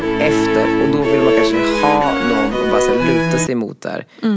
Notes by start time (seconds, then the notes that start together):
0.00 A2 C#4 E4 A4
1.00 A3 E4 A4 C#5
1.50 G#3 B4 E5
1.73 D#4 G#5
1.99 A#3 C#4 C#5 F#5
2.49 B3 F#4 B4 D#5
2.98 E3 E4 G#5
3.28 D#4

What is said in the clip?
efter. Och då vill man kanske ha någon och bara så här, luta sig mot där.